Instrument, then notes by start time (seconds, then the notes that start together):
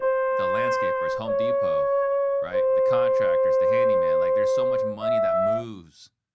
horn
0.00 C5
1.24 C#5
2.51 C5
4.99 E5